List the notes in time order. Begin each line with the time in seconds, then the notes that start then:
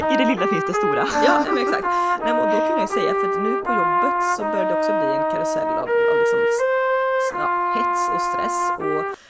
0.00 D#4
0.37 G4
0.72 G#4
1.11 D4
1.46 G4
1.83 F4
2.20 D#4
2.89 G4
3.65 F4
4.39 D#4
5.85 A#4
6.59 C5
7.32 F4
8.80 G4